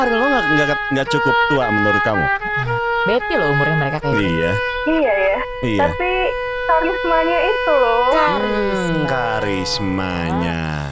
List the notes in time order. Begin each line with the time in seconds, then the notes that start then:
0.00 G#4
1.05 A#4
1.60 G#4
2.12 G4
2.40 G#4
2.65 A#4
3.18 G#4
4.02 A#4
4.22 B4
5.03 G#4
5.31 B4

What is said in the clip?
Ariel Noah nggak nggak nggak cukup tua menurut kamu? Betty loh umurnya mereka kayaknya. Iya, Iya ya. iya. Tapi karismanya itu loh. Karisma. Hmm, karismanya.